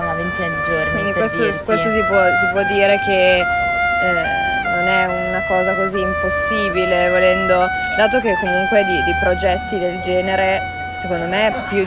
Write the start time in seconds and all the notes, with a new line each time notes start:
0.00 D5
1.69 E5
2.12 F5
2.55 G5
3.39 F5
4.23 G5
4.64 F5
5.07 E5
5.93 D5
6.74 E5
7.60 F#5
8.02 G5
8.24 A5
8.45 G5
9.30 F#5